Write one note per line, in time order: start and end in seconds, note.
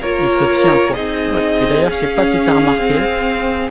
0.00 0.96 A#3
0.00 0.94 F4
0.00 0.92 A#4
0.00 0.93 C#5
0.93 1.88 C4
0.93 1.86 D#4
0.93 3.69 G#4
0.93 1.86 D#5
1.88 2.79 C#4
1.88 2.77 C#4
1.88 3.69 F5
2.77 3.69 C4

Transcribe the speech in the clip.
il se tient, quoi. Et d'ailleurs, je sais pas si tu as remarqué.